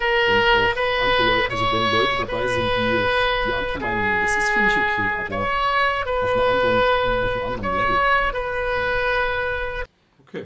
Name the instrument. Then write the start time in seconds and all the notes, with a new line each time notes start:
oboe
0.00 A#4
0.75 B4
1.49 C#5
2.28 B4
3.80 G#4
5.30 C#5
6.05 B4
7.62 C#5
8.33 B4